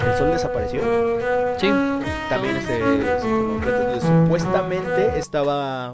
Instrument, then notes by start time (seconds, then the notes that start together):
double bass
0.00 B3
0.81 A#3
1.20 B3
1.61 C#4
2.03 D#4
2.44 E4
2.64 D#4
2.80 C#4
3.01 B3
3.22 A3
3.64 B3
4.02 E3
4.43 F#3
4.83 B3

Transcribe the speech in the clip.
el Sol desapareció, Sí. también Son- este, es como cuentas donde supuestamente estaba.